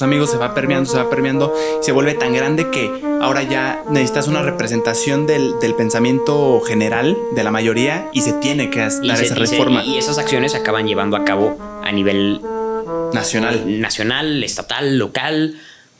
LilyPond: \new Staff \with { instrumentName = "bassoon" } { \time 4/4 \tempo 4 = 140 c'8 ais8 gis8 f8 ais4 dis4~ | dis4 ais4 c'4 d'4 | dis'4 a4 f4 ais4~ | ais1~ |
ais2 dis'4 d'4 | cis'2 d'4 a4~ | a2 d'4 gis4~ | gis4 a4 e4 a,4 | }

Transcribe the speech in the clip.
amigos, se va permeando, se va permeando, se vuelve tan grande que ahora ya necesitas una representación del, pensamiento general de la mayoría y se tiene que dar esa reforma. y esas acciones se acaban llevando a cabo a nivel nacional. Nacional, estatal, local.